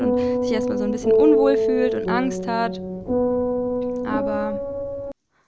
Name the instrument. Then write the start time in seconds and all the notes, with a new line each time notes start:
tuba
0.00 B3
1.03 A3
2.04 F#3
3.07 B3
4.10 C#4